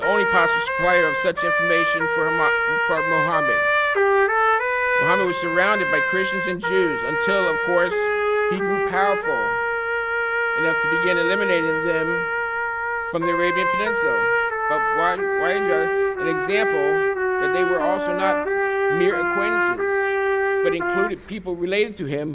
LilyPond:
\new Staff \with { instrumentName = "trumpet" } { \time 4/4 \tempo 4 = 91 ais'4 c''4 d''4 ais'4~ | ais'8 c''8 d''4 g'8 a'8 b'4 | c''2 ais'2 | gis'4 g'8 gis'8 ais'2~ |
ais'1 | c''4 ais'4 a'4 g'4~ | g'8 fis'8 g'4 fis'4 d'4 | g'4 f'4 g'4. f'8 | }